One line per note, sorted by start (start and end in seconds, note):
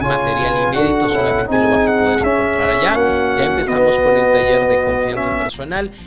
0.00 0.74 C#3
0.00 0.74 F4
0.00 0.38 C#5
0.00 0.73 G#5
0.38 0.75 B4
0.73 1.11 D4
0.73 1.11 F#4
0.73 1.49 A4
0.73 1.47 F#5
1.12 1.48 C#4
1.12 1.46 E4
1.46 2.21 C4
1.46 2.19 D#4
1.46 2.95 G#4
1.46 1.87 G#5
1.87 2.23 F#5
2.22 2.93 C#4
2.22 3.65 C#4
2.22 2.95 E5
2.93 3.66 A#3
2.93 5.49 F#4
2.93 3.67 F#5
3.65 5.12 B3
3.65 5.49 B3
3.65 5.14 D#5
5.13 5.49 C#4
5.13 5.49 E5